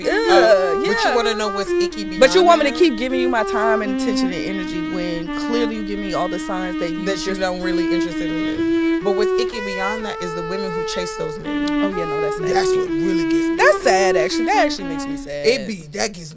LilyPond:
\new Staff \with { instrumentName = "viola" } { \time 4/4 \tempo 4 = 126 dis'8 f'8 g'4 gis'4 g'8 f'8 | dis'2~ dis'8 f'8 g'4 | c'4 dis'2 d'4 | dis'1 |
e'4 dis'4 e'4 fis'4 | b'4 a'2. | d'4 gis'4 fis'4 e'4~ | e'8 fis'16 g'16 fis'4 e'8 d'8 cis'4 | }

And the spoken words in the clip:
be- uh, yeah. But you want to know what's icky But you want me to keep giving you my time and attention and energy when clearly you give me all the signs that you that you just. don't really interested in this. But what's icky beyond that is the women who chase those men. Oh yeah, no, that's nasty. That's what really gets me. That's sad. Actually, that actually makes me sad. It be that gives